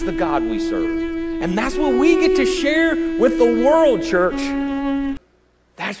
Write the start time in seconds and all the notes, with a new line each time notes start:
0.00 E4
1.71 F#4
2.56 E4
4.29 C#4